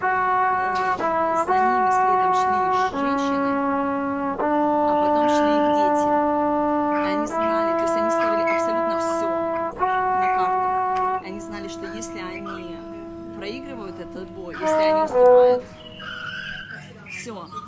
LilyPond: \new Staff \with { instrumentName = "trombone" } { \time 4/4 \tempo 4 = 123 fis'2 e'4 fis'4~ | fis'2 cis'2~ | cis'4 d'2.~ | d'2. e'4~ |
e'1 | fis'2. e'4~ | e'1~ | e'2 dis'4 b4 | }